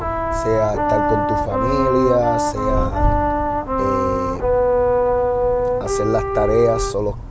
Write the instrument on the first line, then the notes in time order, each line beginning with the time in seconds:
trombone
0.00 E4
0.76 D4
1.50 C4
2.20 D4
2.54 C4
2.93 D4
3.65 C4
4.40 B3
5.85 G4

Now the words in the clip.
sea estar con tu familia, sea eh, hacer las tareas o los,